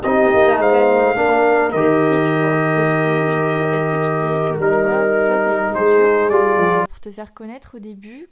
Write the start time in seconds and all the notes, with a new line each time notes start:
0.00 C4 D#4 G4 D#5
0.33 A#3
0.59 G#3 C5 F5
1.15 A#3 D4 A#4
1.71 D#3 G4 D#5
4.58 G3 D#4 A#4
5.72 G#3 G#4 C5
6.29 G3 F4 D5
6.57 F3